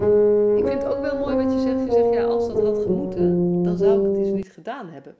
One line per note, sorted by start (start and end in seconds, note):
0.00 0.63 G#3
0.63 1.26 C#4
1.27 1.88 C4
1.88 2.51 A#3
2.54 2.85 G#3
2.87 3.16 F#3
3.16 3.78 F3
3.78 4.42 G3